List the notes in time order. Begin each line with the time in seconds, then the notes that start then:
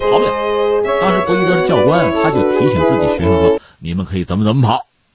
0.00 G#3 G#4 C5 D#5
0.84 C#4 C#5 E5
1.06 B3
1.25 A#3 F#4 F#5
1.48 B3
1.68 B4 D5
1.89 C#4 E4 C#5
2.12 A4
2.29 D4 F#4 B4
2.53 G#4
2.62 F#4
2.74 E4 G#4
2.96 D4
3.17 A3 C#4 E4 A4